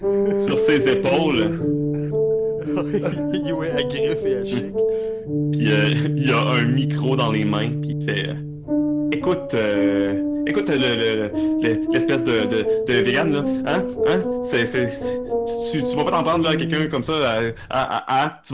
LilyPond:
\new Staff \with { instrumentName = "tuba" } { \time 4/4 \tempo 4 = 114 g4 a8 g8 f8 e8 d4 | a4 d4 d'8 cis'8 b8 a8 | g4 a4 d2~ | d1~ |
d8 d'4 cis'4 d'4.~ | d'8 cis'4 dis'4 e'4 b8 | a8 g4 c'8 b8 a8 b4 | cis'8 b8 ais4 b4 e4 | }